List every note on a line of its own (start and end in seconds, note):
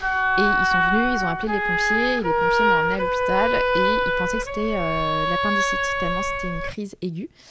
0.00 1.46 F#4
1.46 2.21 G#4
2.23 2.98 A#4
2.98 4.46 B4
4.46 6.71 C#5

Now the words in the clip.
Et ils sont venus, ils ont appelé les pompiers et les pompiers m'ont emmené à l'hôpital et ils pensaient que c'était euh, l'appendicite, tellement c'était une crise aiguë.